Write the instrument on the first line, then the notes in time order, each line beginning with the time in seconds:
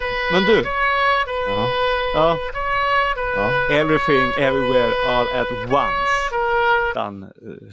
oboe
0.00 B4
0.63 C#5
1.26 B4
2.53 C#5
3.16 B4
3.78 C#5
4.40 B4
5.69 C#5
6.31 A#4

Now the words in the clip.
Men du, Jaha. ja, Ja. Everything Everywhere All At Once. Den, eh,